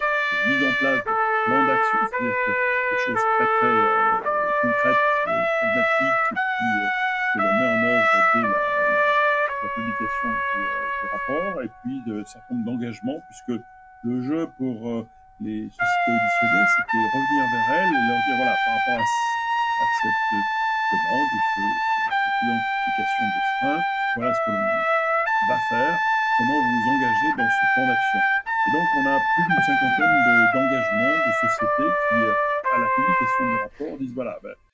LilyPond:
\new Staff \with { instrumentName = "trumpet" } { \time 4/4 \tempo 4 = 57 d''4 a'4 b'4 a'4 | d''4 e''4 fis''4 e''4 | d''4 cis''2 fis''4~ | fis''2. f''4 |
a''4 g''4 ais''4 a''4~ | a''4 g''2 e''4 | a''2 g''4 a''4 | g''8 f''8 e''4 d''4 c''4 | }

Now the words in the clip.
de mise en place de plans d'action, c'est-à-dire que des choses très très euh, concrètes, euh, pragmatiques, et puis euh, que l'on met en œuvre dès la, publication du, rapport, et puis de certain nombre d'engagements, puisque le jeu pour les sociétés auditionnées, c'était de revenir vers elles et leur dire, voilà, par rapport à, cette demande ou ce, ce, cette identification de frein, voilà ce que l'on va faire, comment vous vous engagez dans ce plan d'action. Et donc, on a plus d'une cinquantaine d'engagements de, sociétés qui, euh, à la publication du rapport, disent, voilà, ben,